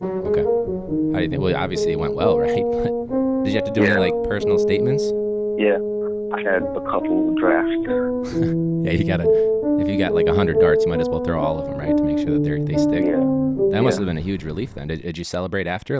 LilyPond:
\new Staff \with { instrumentName = "tuba" } { \time 4/4 \tempo 4 = 137 fis8 gis8 ais8 fis8 dis4 cis4 | gis4 ais2 c'4 | cis'4 ais4 gis2~ | gis2. cis'4 |
dis'4 e'4 b4 e4~ | e4 a4 d'4 gis4 | a4 b4 cis'4 d'4 | d4 d'4 c'4 g4 | }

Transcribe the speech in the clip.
okay? How do you think? Well, obviously it went well, right? But did you have to do Yeah. any like personal statements? Yeah, I had a couple drafts. Yeah, you gotta. If you got like a hundred darts, you might as well throw all of them, right, to make sure that they they stick. Yeah, That must have been a huge relief. Then, did, did you celebrate after?